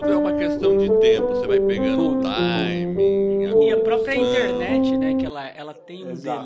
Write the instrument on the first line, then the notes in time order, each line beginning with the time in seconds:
tuba
0.01 D4
0.61 G3
0.87 A3
1.17 B3
1.47 G3
1.76 C4
2.36 F3
2.95 G3
3.49 A3
4.14 B3
4.68 C4